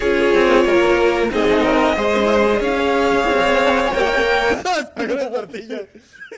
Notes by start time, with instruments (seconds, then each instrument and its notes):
0.00 cello C#4, viola F4, violin G#4 C#5
0.34 cello C4
0.64 cello A#3, violin A#4
1.29 cello C4, viola D#4, violin G#4 D#5
1.62 violin A#4
1.96 cello G#3, viola G#4, violin C5
2.59 cello C#4, violin C#5 F5
3.24 cello C4
3.92 cello A#3, viola A#4, violin G5